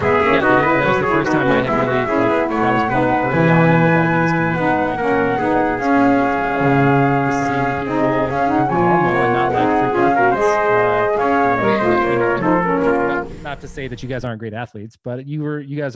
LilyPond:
<<
  \new Staff \with { instrumentName = "flute" } { \time 4/4 \tempo 4 = 145 e''4 dis''4 cis''4 b'4 | e''2 fis''2 | gis''2. fis''4~ | fis''2 f''2~ |
f''2. dis''4 | f''8 fis''8 gis''4 fis''2 | f''4 dis''2 f''4 | dis''4 cis''4 c''8 ais'4. | }
  \new Staff \with { instrumentName = "trumpet" } { \time 4/4 gis'4 fis'8 b'4 gis'8 fis'4 | e'8 fis'8 gis'4 cis''4 b'4~ | b'1 | ais'4 gis'2.~ |
gis'1~ | gis'4 cis''2 gis'4~ | gis'8 ais'8 c''2 cis''4~ | cis''8 c''4 ais'8 a'4 f'4 | }
  \new Staff \with { instrumentName = "saxophone" } { \time 4/4 b8 cis'8 dis'8 e'8 fis'8 e'8 dis'8 cis'8 | b4 e'2 dis'4 | e'2. dis'4 | cis'4 dis'4 cis'2~ |
cis'2. dis'4 | cis'8 dis'8 f'2 dis'4 | f'8 fis'8 gis'2. | ais'8 f'4. dis'8 cis'4. | }
  \new Staff \with { instrumentName = "double bass" } { \time 4/4 gis8 ais8 b4 fis4 b8 a8 | gis4 cis'8 b8 a4 b4 | e2. b4 | ais4 b4 cis'2 |
cis2 cis'4 c'4 | cis'4 f4 ais4 c'4 | cis'4 gis2 cis'4 | g8 a8 ais4 f4 ais4 | }
>>